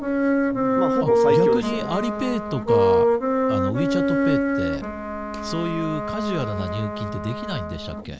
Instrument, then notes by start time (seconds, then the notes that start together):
bassoon
0.00 C#4
0.53 C4
1.05 A#3
1.61 G#3
2.65 A#3
3.19 C4
3.72 C#4
4.81 G#3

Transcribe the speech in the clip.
まあ、ほぼあ最強逆ですよ、ね。にアリペイとか、あの、WeChat ペイって、そういうカジュアルな入金ってできないんでしたっけ？